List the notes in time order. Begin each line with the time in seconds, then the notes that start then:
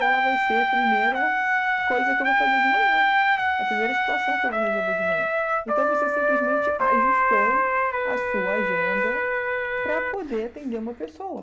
0.00 G5
1.14 F#5
2.24 G5
3.37 F#5
4.51 E5
5.68 D5
6.79 C5
7.92 B4